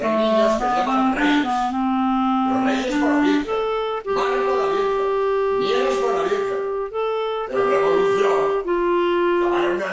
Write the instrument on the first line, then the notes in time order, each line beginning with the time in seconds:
clarinet
0.02 A3
0.58 B3
0.87 C4
1.16 D4
1.43 B3
1.71 C4
2.88 D4
3.44 A4
4.04 G4
6.91 A4
7.53 G4
8.64 F4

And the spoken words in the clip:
hay niñas que se llaman Reyes. Pero Reyes por la Virgen, Mar por la Virgen, Nieves por la Virgen. Pero Revolución, llamar a una